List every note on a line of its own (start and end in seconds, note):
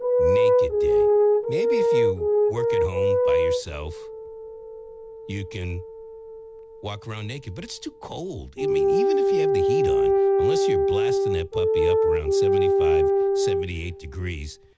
0.00 0.69 B4
0.69 1.42 G#4
1.43 2.16 A#4
2.17 2.53 G#4
2.54 2.91 A#4
2.91 3.64 B4
3.64 8.57 A4
8.57 11.49 G4
11.52 12.23 A4
12.23 13.70 G4